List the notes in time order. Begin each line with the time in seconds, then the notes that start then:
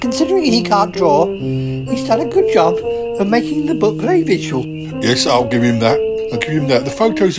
0.03 C4
0.46 F3
0.94 G3
1.39 C3
1.86 C4
2.11 A#3
2.35 A3
2.82 A#3
3.26 D#3
4.91 C4
5.38 C#4
5.85 A3
6.33 A#3
6.58 C4
6.79 C#4
7.02 D#4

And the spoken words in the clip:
considering he can't draw, he's done a good job of making the book very visual. Yes, I'll give him that. I'll give him that. The photos